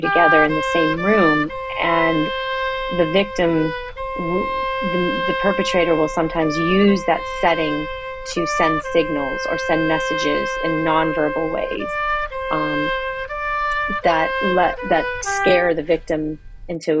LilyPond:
\new Staff \with { instrumentName = "oboe" } { \time 4/4 \tempo 4 = 122 g'4 c''4 d''4 c''4~ | c''2. b'4 | c''1~ | c''4 d''4 c''2~ |
c''4 d''4 c''2~ | c''1 | d''4 c''2 d''4~ | d''8 c''4. b'4 g'4 | }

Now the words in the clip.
together in the same room and the victim, the, the perpetrator will sometimes use that setting to send signals or send messages in nonverbal ways um, that let that scare the victim into